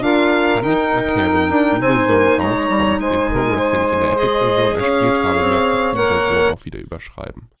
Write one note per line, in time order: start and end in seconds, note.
0.00 0.59 D4
0.00 0.60 F4
0.00 1.81 A#4
0.00 0.62 F5
0.60 4.16 D#4
0.60 1.49 D#4
0.60 1.81 G5
1.49 1.79 D4
1.80 2.07 C4
1.80 2.40 C5
1.80 2.39 G#5
2.07 2.37 A#3
2.39 2.68 G#3
2.39 2.99 C#5
2.39 2.99 A#5
2.68 2.98 G3
2.99 4.77 G#3
2.99 3.30 C5
2.99 4.16 G#5
3.30 3.56 A#4
3.56 4.75 C5
4.16 5.94 G#4
4.16 4.76 D#5
4.77 5.39 C#4
4.77 6.54 C#5
4.77 5.94 F5
5.39 5.96 C4
5.94 6.54 A#3
5.94 6.53 A#4
5.94 6.54 F#5